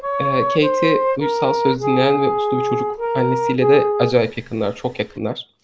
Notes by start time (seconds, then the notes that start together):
0.00 C#5
0.59 C5
1.17 A#4
1.77 G#4
2.97 A#4
3.56 G#4